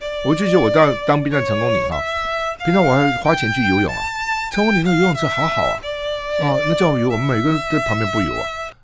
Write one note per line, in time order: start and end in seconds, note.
0.01 1.30 D5
1.31 1.91 C#5
1.91 2.56 E5
2.59 3.24 F5
3.24 3.88 G5
3.88 4.51 A5
4.51 4.83 G5
4.85 5.14 F5
5.14 5.79 E5
5.82 7.10 D5
7.10 8.71 E5